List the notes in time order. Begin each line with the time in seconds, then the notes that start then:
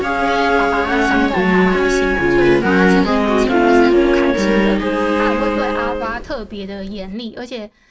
0.00 C#4 G#4 C#5 F5
0.86 A3 C#4 F#5
1.10 G#3
1.32 F#3 F#4 A5
1.73 C#4 G#5
2.19 C#3 F4
2.41 B4
2.61 F#3 C#4 A#4 F#5
3.03 G#3 C4 G#4 D#5
3.27 F#4
3.47 A3 F4 F5
3.90 A#3 C#4 C#5
4.34 G3 D#4 A#4
4.79 G#3 G#4 C5